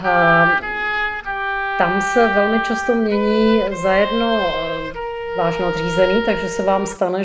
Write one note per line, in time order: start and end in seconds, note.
0.03 0.61 G4
0.61 1.23 G#4
1.24 3.10 G4
3.10 3.70 B4
3.70 4.94 C5
4.94 6.95 A#4